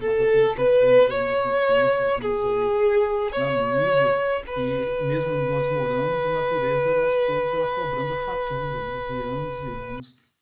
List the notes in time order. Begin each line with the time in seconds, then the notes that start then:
0.00 A4
0.57 B4
1.10 C#5
2.21 G#4
3.31 C#5
4.46 B4